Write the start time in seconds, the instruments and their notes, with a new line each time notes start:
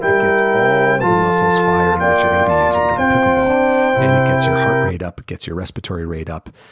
0.00 tuba G3, trombone E4, horn A#4, trumpet G5
1.00 tuba F3, trombone F4, horn A4, trumpet A5
1.99 tuba A#3, horn D5, trumpet G5
2.48 trumpet A5
2.73 trumpet A#5
2.97 tuba C4, horn C5, trumpet G5
3.46 trombone D4
3.93 tuba C3, trombone E4
4.42 horn A#4